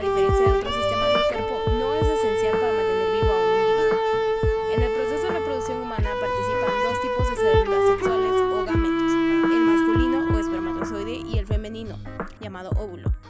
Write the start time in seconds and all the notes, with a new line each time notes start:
0.00 G4
0.65 D5
1.33 A4
6.03 B4
7.36 A4
7.66 G4
8.01 F#4
8.67 E4